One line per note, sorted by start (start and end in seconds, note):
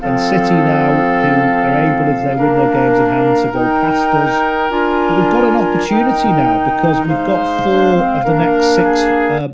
0.00 2.37 F3
0.00 2.35 C4
0.00 2.37 A4
0.00 3.52 F5
2.35 3.52 A#3
2.35 3.53 D4
2.35 7.08 A#4
3.52 4.69 D#4
3.52 4.70 D#4
3.52 4.70 G5
4.69 5.87 D4
4.69 5.87 F4
4.69 5.87 G#5
5.88 7.06 D#4
5.88 7.65 D#4
5.88 7.05 G5
7.06 8.23 G#3
7.06 8.24 C5
7.06 9.41 F5
7.67 7.94 D4
7.94 8.23 C4
8.23 9.41 A#3
8.23 9.41 D4
8.23 8.83 A#4
8.84 9.41 G#4